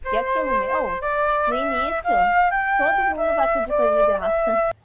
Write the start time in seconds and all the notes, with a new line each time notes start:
0.04 C5
1.01 D5
1.51 E5
2.04 F5
2.51 G5
3.16 E5
3.68 D5
4.20 E5